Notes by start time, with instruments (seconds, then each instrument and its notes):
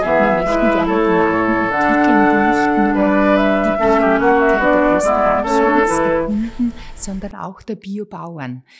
0.00 bassoon E3, clarinet B3, oboe G#4, flute E5
0.44 bassoon G#3, clarinet E4, oboe B4
0.86 bassoon A3, oboe A4, flute C#5
1.28 bassoon A2
1.69 bassoon D3, clarinet D4, flute F#5
2.94 bassoon G3, oboe B4, flute D5
3.36 flute E5
3.78 bassoon A3, clarinet C#4, oboe A4
4.00 oboe G4
4.19 bassoon A#3, oboe F#4, flute F#5
4.39 flute E5
4.58 bassoon B3, clarinet D4, flute D5
5.02 bassoon G#3, clarinet B3, oboe E4
5.42 bassoon A3, clarinet C#4, oboe A4, flute C#5
5.64 clarinet D4
5.86 bassoon E3, clarinet E4, flute B4